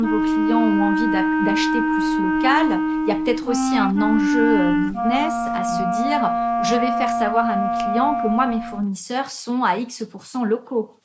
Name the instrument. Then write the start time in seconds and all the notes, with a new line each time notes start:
clarinet
0.00 D#4
3.42 C4
3.93 D4
4.93 A#3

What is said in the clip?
de vos clients ont envie d'acheter plus local, il y a peut-être aussi un enjeu euh, business à se dire, je vais faire savoir à mes clients que moi, mes fournisseurs sont à X% locaux.